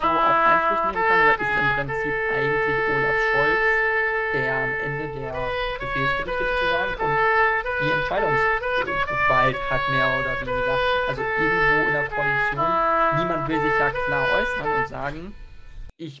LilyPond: \new Staff \with { instrumentName = "oboe" } { \time 4/4 \tempo 4 = 129 e'2 a'4 gis'4 | a'1~ | a'2.~ a'8 b'8~ | b'8 cis''4 b'4. a'4~ |
a'8 b'4 a'4 b'8 cis''8 d''8~ | d''8 cis''2 b'4. | a'2 gis'4 e'4~ | e'4 a'4 b'4. a'8 | }